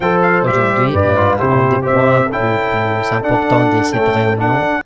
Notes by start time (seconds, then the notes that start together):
0.00 F3 A4 C5 G5
0.22 F5
0.46 G3 G4 E5
0.92 G2 B4 D5
1.16 F4
1.38 C3 E4 G4 C5
1.82 C4 G4 C5 E5
2.26 C#4 E4 A4 G5
3.22 D4 F#5
3.91 A3 C#4 G5
4.37 D4 F#5